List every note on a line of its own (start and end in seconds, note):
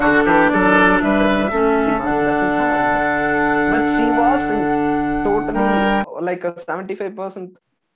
0.00 0.23 D3
0.00 1.49 D4
0.00 0.23 F#4
0.00 0.48 A4
0.25 0.51 E3
0.25 0.50 G4
0.48 1.02 F#3
0.48 1.03 A4
0.48 0.99 D5
1.00 1.52 G3
1.00 1.50 B4
1.00 2.01 E5
1.50 2.02 A3
1.50 2.01 C#4
1.50 5.53 A4
2.01 5.54 D3
2.01 6.04 D4
2.01 5.54 F#5
5.53 6.04 G3
5.53 6.04 A#4
5.53 6.04 G5